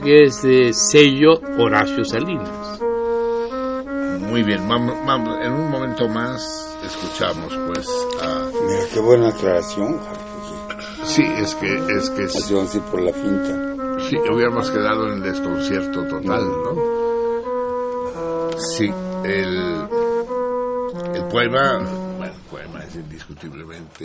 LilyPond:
\new Staff \with { instrumentName = "bassoon" } { \time 4/4 \tempo 4 = 86 gis2 cis'4 gis4 | ais4 c'8 cis'8 dis'2~ | dis'2~ dis'8. c'8 b8 c'16~ | c'16 ais8 gis2. dis'16~ |
dis'8. c'4 gis4 cis'4 c'16~ | c'16 ais8 c'4 cis'4. b8. | ais4 b4 e4 fis4 | gis8 ais8 b4 f4 fis4 | }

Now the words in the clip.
que es de sello Horacio Salinas. Muy bien, vamos, vamos, en un momento más escuchamos pues a... Mira, qué buena aclaración, Sí, es que, es que así por la finta. sí, hubiéramos quedado en el desconcierto total, ¿no? Sí, el, el poema, bueno, el poema es indiscutiblemente